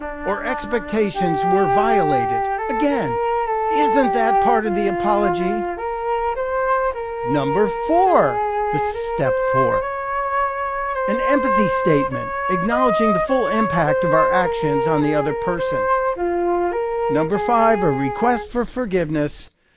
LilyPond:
\new Staff \with { instrumentName = "flute" } { \time 4/4 \tempo 4 = 104 d'2 g'2~ | g'8 a'8 ais'4 a'4 g'4 | f'2 ais'4 c''4 | ais'2 gis'4. ais'8 |
c''4 cis''2 c''4~ | c''4 cis''4 dis''4 cis''4 | c''4 ais'4 gis'8 ais'8 c''4 | f'4 ais'4 gis'2 | }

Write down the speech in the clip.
or expectations were violated. Again, isn't that part of the apology? Number four, this is step four, an empathy statement acknowledging the full impact of our actions on the other person. Number five, a request for forgiveness